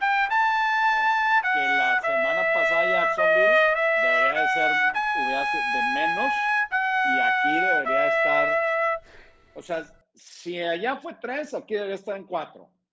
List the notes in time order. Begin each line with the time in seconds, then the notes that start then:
0.00 G5
0.29 A5
1.43 F#5
2.02 E5
3.17 D#5
3.75 E5
4.34 F#5
4.94 G#5
6.70 F#5
7.85 E5